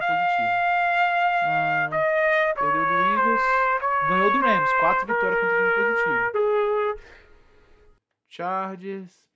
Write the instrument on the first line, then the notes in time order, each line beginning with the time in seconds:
trumpet
0.00 F5
1.91 D#5
2.56 C#5
3.16 C5
3.80 C#5
4.41 C5
5.08 A#4
6.34 G#4